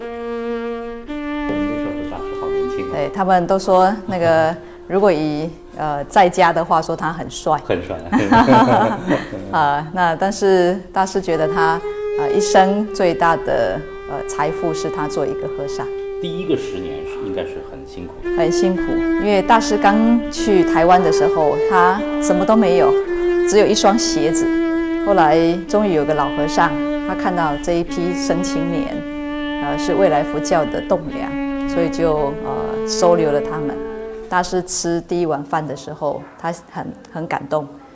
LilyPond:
\new Staff \with { instrumentName = "viola" } { \time 4/4 \tempo 4 = 56 ais4 d'4 g'4 f'4~ | f'1~ | f'2~ f'8 g'8 gis'4 | g'1~ |
g'4 f'8 e'8 d'4 e'8 g'8 | a'8 d'8 g'8 f'8 e'2 | d'2 cis'4 d'4~ | d'4 cis'4 a2 | }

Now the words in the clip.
那时候的大师好年轻啊，对他们都说那个，如果以呃在家的话，说他很帅，很帅。啊，那但是大师觉得他啊一生最大的呃财富是他做一个和尚。第一个十年是应该是很辛苦的，很辛苦，因为大师刚去台湾的时候，他什么都没有，只有一双鞋子。后来终于有个老和尚，他看到这一批生青年，呃，是未来佛教的栋梁，所以就呃收留了他们。大师吃第一碗饭的时候，他很很感动，